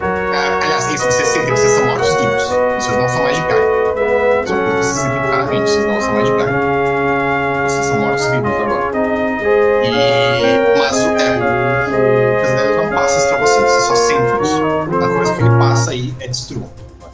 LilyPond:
<<
  \new Staff \with { instrumentName = "trumpet" } { \time 4/4 \tempo 4 = 121 cis''2 dis''4 e''4 | fis''4 dis''2. | e''4 fis''4 e''4 dis''4~ | dis''4 f''2.~ |
f''4 dis''8 cis''8 dis''2 | f''4 g''4 gis''8 g''8 f''4 | dis''2 f''2 | cis''8 c''8 cis''4 c''4 ais'4 | }
  \new Staff \with { instrumentName = "horn" } { \time 4/4 ais'2 b'2 | cis''4 b'2.~ | b'4 a'4 gis'8 g'8 gis'4~ | gis'1~ |
gis'2. c''4 | cis''2 dis''4 cis''4 | c''2 cis''4 c''4 | ais'2 a'4 f'4 | }
  \new Staff \with { instrumentName = "trombone" } { \time 4/4 fis'2. gis'4 | fis'1 | b4 cis'2. | c'4 cis'2.~ |
cis'8 dis'8 f'4 dis'4 gis'4~ | gis'4 ais'4 gis'2~ | gis'2. f'4~ | f'4 fis'8 dis'8 c'8 cis'16 dis'16 cis'4 | }
  \new Staff \with { instrumentName = "tuba" } { \time 4/4 fis2 b8 ais8 gis4 | ais4 b2 a4 | gis4 fis4 cis4 gis4~ | gis4 cis2.~ |
cis4 cis'4 c'4 gis4 | cis'4 c'8 ais8 c'4 cis'4 | gis2 cis'4 a4 | ais4 dis4 f4 ais,4 | }
>>